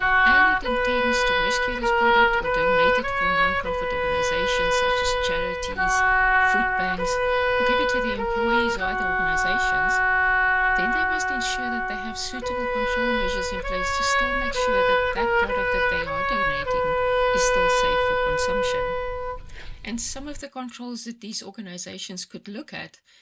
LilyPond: \new Staff \with { instrumentName = "oboe" } { \time 4/4 \tempo 4 = 99 fis'4 b'2 ais'4 | b'4 cis''4 b'2~ | b'4. fis'2 b'8~ | b'4. ais'4 fis'4.~ |
fis'1~ | fis'8 b'2 cis''4. | b'4 ais'8 b'4 cis''4 b'8~ | b'1 | }